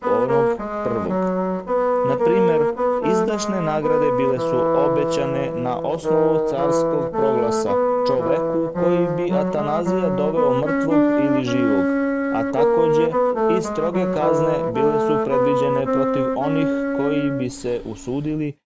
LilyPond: \new Staff \with { instrumentName = "bassoon" } { \time 4/4 \tempo 4 = 110 b8 ais8 gis4 fis4 b4 | ais4 b8 a8 gis4 b4 | e2. dis4 | e4 a4 b4 e4 |
f4 fis8 gis8 fis4 b8 cis'8 | d'4 cis'2 ais4 | b8 a8 gis8 fis8 e4 a4 | b4 c'4 cis'2 | }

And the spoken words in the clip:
onog prvog. Na primer, izdašne nagrade bile su obećane na osnovu carskog proglasa čoveku koji bi Atanazija doveo mrtvog ili živog, a takođe i stroge kazne bile su predviđene protiv onih koji bi se usudili